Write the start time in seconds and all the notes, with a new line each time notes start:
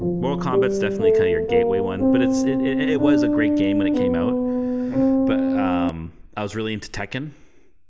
0.00 F3
0.51 G3
0.99 A3
1.48 A#3
1.99 C4
2.98 D4
3.93 B3
4.92 C4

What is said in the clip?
Mortal Kombat's definitely kind of your gateway one, but it's it, it, it was a great game when it came out. But um, I was really into Tekken